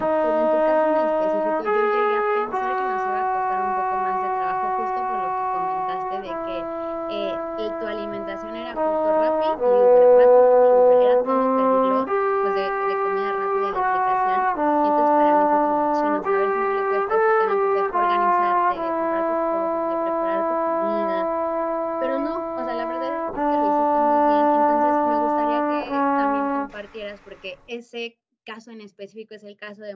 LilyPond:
\new Staff \with { instrumentName = "trombone" } { \time 4/4 \tempo 4 = 72 dis'2 gis'4 fis'4~ | fis'2.~ fis'8 e'8~ | e'2~ e'8 dis'4 b8~ | b4. c'4 g'4.~ |
g'8 fis'4 d'2 g'8~ | g'8 a'8 g'8 f'4 e'4.~ | e'1 | d'2. cis'4 | }